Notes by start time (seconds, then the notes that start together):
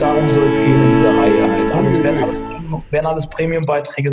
0.00 A2 C#4 E4 A4